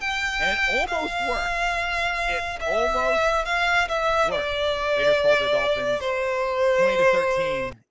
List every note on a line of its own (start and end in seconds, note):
0.00 0.86 G5
0.87 2.59 F5
2.60 3.45 E5
3.45 3.88 F5
3.88 4.31 E5
4.31 6.00 D5
6.00 7.71 C5